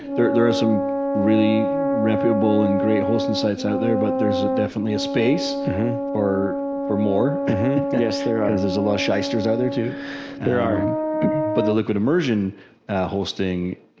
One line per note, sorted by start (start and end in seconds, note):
0.00 3.53 C#4
3.55 4.72 C4
4.74 10.59 C#4
10.59 11.77 D#4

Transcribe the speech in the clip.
There there are some really reputable and great hosting sites out there, but there's a, definitely a space for for more. yes, there are. Because there's a lot of shysters out there too. There are. But the liquid immersion uh, hosting